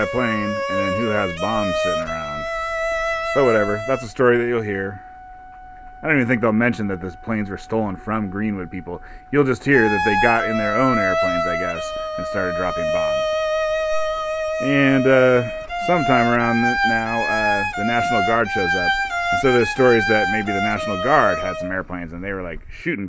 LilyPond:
\new Staff \with { instrumentName = "violin" } { \time 4/4 \tempo 4 = 88 cis''2 dis''4 e''4~ | e''2 fis''2~ | fis''1~ | fis''2~ fis''16 gis''4 e''8.~ |
e''4~ e''16 dis''2~ dis''8.~ | dis''2. f''4 | g''4 gis''4 f''4 g''4 | f''8 g''16 gis''16 g''4 f''8 dis''4. | }